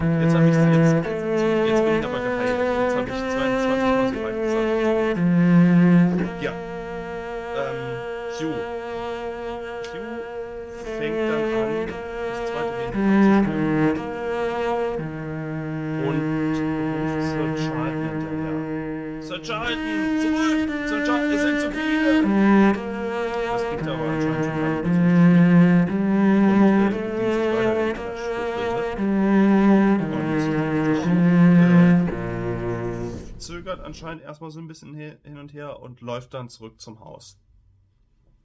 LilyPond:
\new Staff \with { instrumentName = "cello" } { \time 4/4 \tempo 4 = 58 e4 a4 b4 c'4 | a4 f4 ais2~ | ais2~ ais8 a4 ais8~ | ais8 g8 dis8 ais4 dis4.~ |
dis2. dis'4 | d'4 dis'8 g8 ais4 dis4 | f4 g4 a4 ais4 | g4 dis4 f4 ais,4 | }